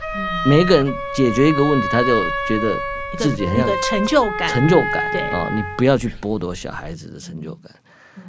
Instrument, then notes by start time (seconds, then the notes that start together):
oboe
0.00 D#5
0.85 C#5
3.38 C5
4.20 G#4